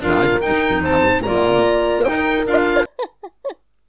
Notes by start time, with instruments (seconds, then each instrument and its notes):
0.00 double bass D4, clarinet F4, horn A#4, oboe F5
0.40 double bass D#4, clarinet D#4, oboe G5
0.82 double bass C4, horn C5, oboe A5
1.22 double bass A#3, clarinet F4, horn D5, oboe A#5
2.03 clarinet D#4, double bass D#4, horn A#4, oboe G5
2.46 double bass D4, clarinet F4, oboe F5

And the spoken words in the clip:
Klar, ich habe geschrieben, hallo Volane. So.